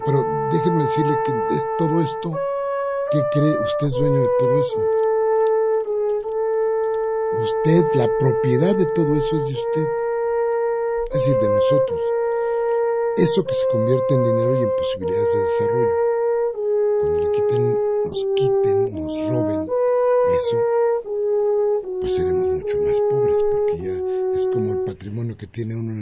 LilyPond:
\new Staff \with { instrumentName = "horn" } { \time 4/4 \tempo 4 = 77 a'2. cis''4 | d''4 b'4 a'4. gis'8 | a'1~ | a'16 ais'2 c''4 ais'8.~ |
ais'4~ ais'16 c''2 ais'8.~ | ais'4~ ais'16 gis'2 g'8.~ | g'16 dis'4 b'4 ais'8. gis'4 | fis'4 gis'4. fis'4. | }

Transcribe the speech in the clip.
Pero déjenme decirle que es todo esto. ¿Qué cree? Usted es dueño de todo eso. Usted, la propiedad de todo eso es de usted. Es decir, de nosotros. Eso que se convierte en dinero y en posibilidades de desarrollo. Cuando le quiten, nos quiten, nos roben eso, pues seremos mucho más pobres, porque ya es como el patrimonio que tiene uno en